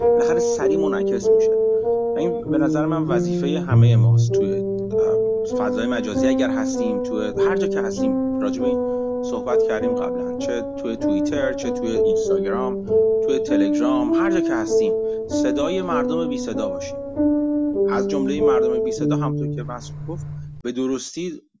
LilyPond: \new Staff \with { instrumentName = "tuba" } { \time 4/4 \tempo 4 = 98 ais4 g4 a4 ais4 | dis4 f4 ais,4 g4 | a4 b4 c'4 b4 | g4 c'4 b4. a8 |
b4 cis'4 d'8 cis'8 b8 a8 | g4 a4 d'4 e'4 | a4 d'8 cis'8 b4 cis'4 | d'4 g4 a4 d4 | }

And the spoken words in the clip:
بالاخره سریع منعکس میشه. این به نظر من وظیفه همه ماست توی فضای مجازی. اگر هستیم توی هر جا که هستیم راجع به این صحبت کردیم قبلا. چه توی توییتر چه توی اینستاگرام توی تلگرام هر جا که هستیم. صدای مردم بی صدا باشیم. از جمله مردم بی صدا همطور که مسعود گفت به درستی